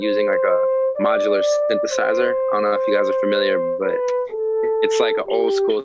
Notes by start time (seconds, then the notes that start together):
0.00 C5
0.95 D5
1.90 C5
3.80 B4
4.29 A4
5.25 G4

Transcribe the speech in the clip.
using like a modular synthesizer. I don't know if you guys are familiar, but it's like an old school